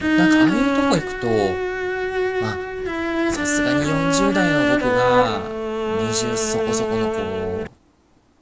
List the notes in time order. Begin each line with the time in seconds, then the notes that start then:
0.00 D#4
0.48 C#4
0.97 F#4
2.86 E4
3.35 D4
3.84 C#4
4.32 D4
4.80 B3
5.26 A3